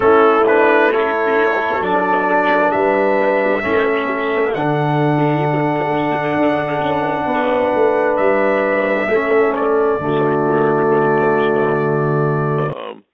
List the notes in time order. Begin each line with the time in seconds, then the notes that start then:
0.00 A3 C#4 E4 A4
0.47 D4 B4
0.91 E4 A4 C#5
1.80 F#3 D4 D5
2.71 G3 B4 E5
3.61 A3 C#4 A4
4.54 D3 D4 F#5
6.36 D4
6.81 C#4
7.25 B3 B4
7.74 A3
8.16 G3 E5
9.07 A3 C#4 A4
9.55 D5
9.98 D3 A3 F#4